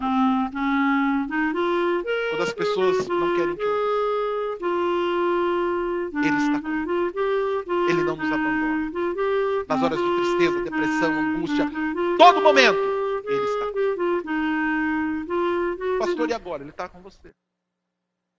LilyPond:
\new Staff \with { instrumentName = "clarinet" } { \time 4/4 \tempo 4 = 118 c'4 cis'4. dis'8 f'4 | ais'4 gis'8 fis'8 f'4 gis'4~ | gis'4 f'2. | d'4 dis'8 f'8 g'4 f'4 |
dis'4. f'8 g'4 c'8 f'8~ | f'4 dis'4. d'8 dis'8 f'8 | g'2 gis'4 g'8 f'8 | dis'2 f'4 fis'8 f'16 dis'16 | }